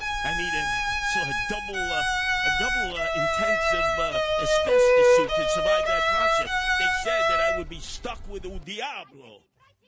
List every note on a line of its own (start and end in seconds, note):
0.00 1.73 G#5
1.73 2.90 F#5
2.95 4.11 E5
4.11 4.67 D#5
4.67 5.26 B4
5.28 5.85 D#5
5.85 6.44 E5
6.46 7.04 F#5
7.04 7.63 E5